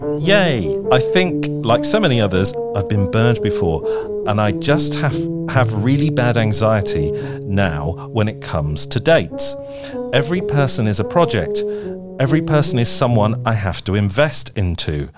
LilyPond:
\new Staff \with { instrumentName = "tuba" } { \time 4/4 \tempo 4 = 142 d8 e8 fis8 g8 a4 d4 | d'4 cis'8 b8 ais4 b8 a8 | gis4 a8 gis8 fis8 e8 d4 | e4 a,4 d4 cis4 |
gis4 cis2.~ | cis2 cis'4. b8 | ais8 gis8 fis4 b8 ais8 gis4 | fis4 e4 fis4 b,4 | }